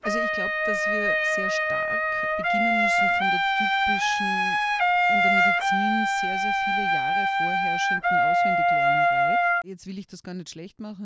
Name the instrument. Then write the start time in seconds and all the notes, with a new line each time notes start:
trumpet
0.03 D#5
2.43 F5
3.20 G5
4.00 G#5
4.80 F5
5.60 G5
8.02 F5